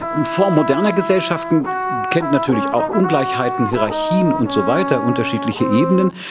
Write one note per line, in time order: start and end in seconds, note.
0.00 1.64 E4
1.65 2.21 F#4
2.21 2.48 E4
2.51 2.76 C#4
2.76 2.90 D#4
2.92 3.03 E4
3.03 3.72 F#4
3.74 3.88 E4
3.90 4.44 D#4
4.44 5.55 C#4
5.57 6.11 C4